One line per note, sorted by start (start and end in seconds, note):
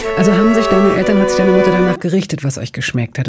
0.00 0.97 A3
0.00 0.49 A4
0.00 0.99 C#5
0.00 1.00 E5
0.52 1.00 G4
0.99 1.96 B3
0.99 1.96 F#4
0.99 1.96 B4
0.99 1.96 D5